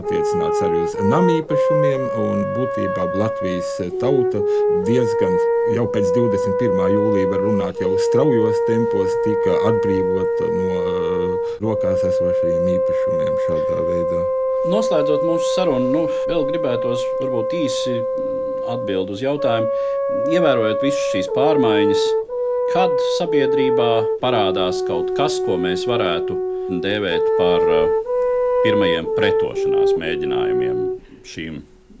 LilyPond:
\new Staff \with { instrumentName = "horn" } { \time 4/4 \tempo 4 = 62 gis'4 ais'8 c''8 cis''2 | fis'8 gis'8 ais'4 b'2 | ais'1 | c''1~ |
c''1 | cis''2 a'4 b'4 | a'4 fis'2. | a'4 b'4 a'8 g'8 fis'4 | }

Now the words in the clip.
attiecināts arī uz namīpašumiem un būtībā Latvijas. Latvijas eh, tauta diezgan jau pēc 21. jūlija, var runāt, jau straujos tempos tika atbrīvota no uh, rokās esošajiem īpašumiem šādā veidā. Noslēdzot mūsu sarunu, nu, vēl gribētos varbūt īsi atbildēt uz jautājumu, ievērojot visas šīs pārmaiņas, kad sabiedrībā parādās kaut kas, ko mēs varētu dēvēt par uh, pirmajiem pretošanās mēģinājumiem šīm